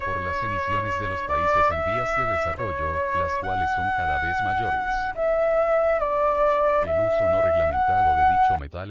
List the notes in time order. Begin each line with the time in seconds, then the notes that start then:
0.00 C#5
1.28 D5
1.70 E5
2.57 C#5
3.42 F#5
5.14 E5
5.99 D5
6.86 E5
7.71 F#5